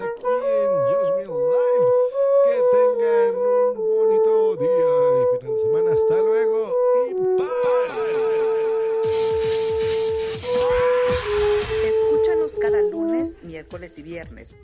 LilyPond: \new Staff \with { instrumentName = "horn" } { \time 4/4 \tempo 4 = 144 ais'8 b'8 cis''2 b'4~ | b'4 cis''4 b'4 ais'4 | b'4 a'2 b'4~ | b'4 a'2. |
b'4 fis'4 b'4 a'4~ | a'1~ | a'4 b'2 gis'4 | a'2 gis'4 e'4 | }